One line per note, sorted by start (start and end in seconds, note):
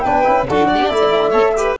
0.00 0.26 B3
0.00 0.23 D4
0.00 0.46 B4
0.00 0.43 G5
0.23 0.49 C#4
0.23 0.45 E4
0.48 0.91 D4
0.48 0.79 F#4
0.48 0.67 A4
0.48 0.88 F#5
0.67 1.30 D5
0.79 0.89 G4
0.88 1.76 A3
0.88 1.33 E4
0.88 1.75 E5
1.30 1.54 A4
1.30 1.52 C#5
1.56 1.76 G4
1.56 1.76 B4